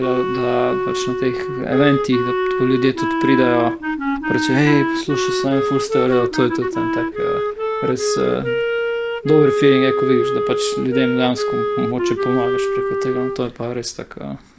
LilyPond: \new Staff \with { instrumentName = "clarinet" } { \time 4/4 \tempo 4 = 143 fis'1 | gis'4 fis'2 e'4~ | e'4 dis'8 cis'8 dis'4 e'4 | fis'4 gis'4 a'8 fis'8 dis'8 e'16 fis'16 |
e'4 gis'4 a'4 gis'4 | ais'2 gis'2~ | gis'2 ais'4 gis'4~ | gis'8 f'8 g'2. | }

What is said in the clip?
da, da pač na teh eventih, da pa ljudje tudi pridajo. Pa reče, hej, poslušaj sem, ful ste vredo, to je tudi en tak uh, res. Uh, dober feeling je, ko vidiš, da pač ljudem dejansko moče pomagaš preko tega. No, to je pa res tako uh,